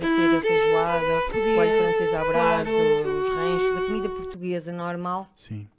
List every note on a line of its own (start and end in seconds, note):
0.02 0.42 E4
0.42 0.86 A4
0.87 1.30 B4
1.32 2.18 A4
2.18 2.61 B4
2.64 3.04 A4
3.04 4.34 F#4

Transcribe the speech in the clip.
a ser a feijoada, Podia, o alho francês à brasa, claro. os ranchos, a comida portuguesa normal, Sim.